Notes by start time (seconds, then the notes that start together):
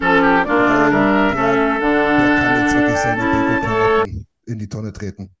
0.00 F3 C#4 A4
0.22 G4
0.44 A#3 D4 F4 D5
0.68 A3
0.90 G3 A#4 E5
1.34 A3 C#4 A4
1.80 D3 D4 F#5
2.72 D4
2.93 G5
3.15 C#4 E4 A5
3.61 A3 A4 C#5